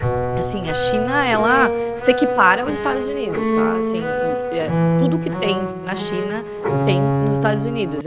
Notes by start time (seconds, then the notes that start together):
0.01 B2
0.65 B3
1.35 A#3
1.99 B3
2.67 G#3
3.35 A3
4.00 B3
4.67 E3
5.32 F#3
5.98 G#3
6.68 C#3